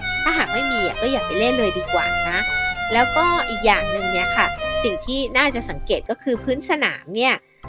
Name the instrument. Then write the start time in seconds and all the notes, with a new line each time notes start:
violin
0.00 F#5
0.46 F5
0.95 D#5
1.87 F5
2.30 F#5
2.75 F5
3.72 D#5
4.00 F5
4.58 D#5